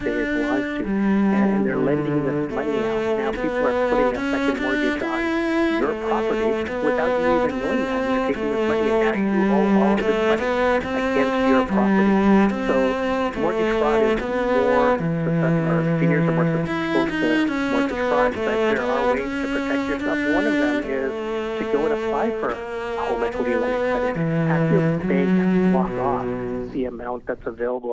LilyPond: \new Staff \with { instrumentName = "cello" } { \time 4/4 \tempo 4 = 72 d'4 g4 d4 a4 | b4 cis'8 d'8 e'4 a4 | b4 c'4 a4 g4 | a8 b8 c'4 g4 c'4 |
a4 b4 e2 | e'8 dis'8 cis'8 b8 a8 b8 cis'4 | d'4 a2 ais4 | b4 e4 fis4 b,4 | }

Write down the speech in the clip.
say it belongs to, and, and they're lending this money out, now people are putting a second mortgage on your property without you even knowing that, and they're taking this money, and now you owe all of this money against your property. So mortgage fraud is more susceptible, or seniors are more susceptible to mortgage fraud, but there are ways to protect yourself. And one of them is to go and apply for home equity line of credit. Have your bank block off the amount that's available